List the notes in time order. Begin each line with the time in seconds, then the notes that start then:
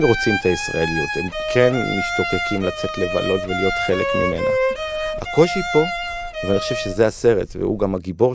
0.00 G5
0.42 G#5
1.32 D#5
1.73 F5
2.60 D#5
3.48 F5
3.91 C#5
4.37 C5
4.75 D#5
5.25 F5
6.33 D#5